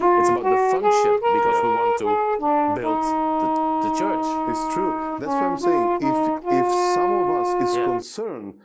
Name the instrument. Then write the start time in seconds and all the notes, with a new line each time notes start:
saxophone
0.00 F4
0.41 F#4
0.80 G#4
1.21 A#4
2.01 G#4
2.38 D4
2.80 D#4
5.21 C#4
5.59 F4
5.99 D#4
6.41 F4